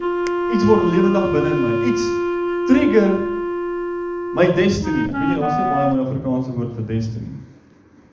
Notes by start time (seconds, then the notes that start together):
0.00 F4
4.81 D#4
5.09 C#4
5.37 B3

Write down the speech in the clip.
Iets word lewendig binne in my. Iets trigger my destiny. Ek weet nie daar's nie baie mooi Afrikaanse woord vir destiny.